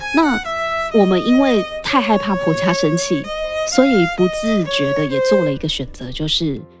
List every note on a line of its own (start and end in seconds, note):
0.00 0.22 G#5
0.22 0.44 F#5
0.44 0.90 E5
0.90 1.84 D#5
1.87 3.24 C#5
3.24 3.70 D#5
3.71 4.17 F5
4.17 4.64 D#5
4.65 5.10 C#5
5.10 5.56 C5